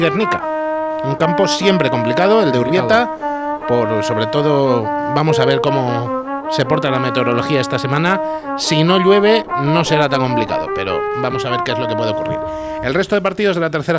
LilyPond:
\new Staff \with { instrumentName = "trombone" } { \time 4/4 \tempo 4 = 149 g'8 f'8 dis'2 d'4 | dis'1 | d'4 dis'2~ dis'8 c'8 | d'4 ais4 dis'8 cis'8 c'8 cis'8 |
dis'8 c'8 cis'2. | dis'4 cis'8 dis'8 f'4 dis'8 f'8 | dis'8 d'8 c'8 d'8 dis'8 g'8 gis'4 | g'8 f'8 dis'2. | }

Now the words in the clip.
Guernica. Un campo siempre complicado, el de Urbieta, por sobre todo vamos a ver cómo se porta la meteorología esta semana. Si no llueve, no será tan complicado, pero vamos a ver qué es lo que puede ocurrir. El resto de partidos de la tercera